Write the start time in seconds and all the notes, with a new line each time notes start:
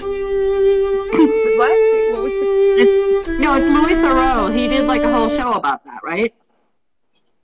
0.00 G4
1.09 A4
2.15 G4
3.25 E4
4.34 D4